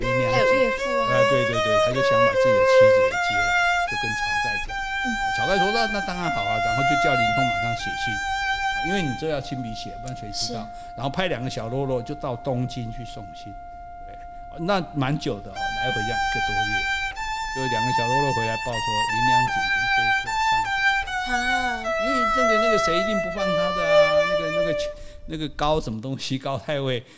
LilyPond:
\new Staff \with { instrumentName = "violin" } { \time 4/4 \tempo 4 = 77 c''4 cis''4 dis''8 cis''8 c''4 | f''4 gis''4 g''2 | f''2 g''2 | f''1~ |
f''1 | g''2 a''2 | ais''8 a''8 g''4 a''8 g''8 fis''4 | e''2 d''2 | }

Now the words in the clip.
你娘还有岳父啊，啊，对对对，他就想把自己的妻子也接来，就跟晁盖讲。嗯，晁盖说那那当然好啊，然后就叫林冲马上写信啊，因为你这要亲笔写，不然谁知道？然后派两个小喽啰就到东京去送信，对，那蛮久的哦，来回这样一个多月，就两个小喽啰回来报说林娘子已经被迫上吊啊，因为那个那个谁一定不放他的啊，那个那个那个高什么东西高太尉，